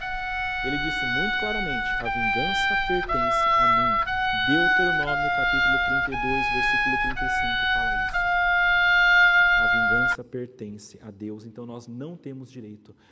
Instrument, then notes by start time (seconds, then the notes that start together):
oboe
0.00 F#5
2.04 G5
3.07 E5
4.05 F#5
5.06 F5
6.11 G#5
7.16 F#5
8.12 F5